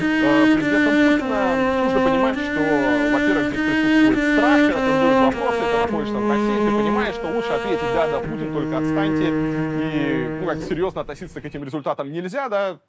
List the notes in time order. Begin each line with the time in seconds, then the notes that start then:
0.00 D#4
0.60 D4
1.19 C4
2.34 D4
3.53 D#4
4.13 D4
4.73 C4
5.33 A#3
5.88 G#3
7.05 A#3
8.25 D#3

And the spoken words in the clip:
э, президентом Путина, нужно понимать, что, во-первых, здесь присутствует страх, когда тебе задают вопросы, и ты находишься в России, ты понимаешь, что лучше ответить «да, да, Путин, только отстаньте», и, ну, как серьезно относиться к этим результатам нельзя, да.